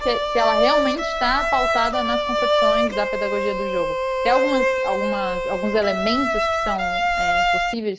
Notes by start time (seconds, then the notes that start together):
0.00 D5
0.98 E5
1.92 D5
2.91 C5
5.82 E5
6.78 F5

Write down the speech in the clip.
que, se ela realmente está pautada nas concepções da pedagogia do jogo. Tem algumas, algumas, alguns elementos que são é, possíveis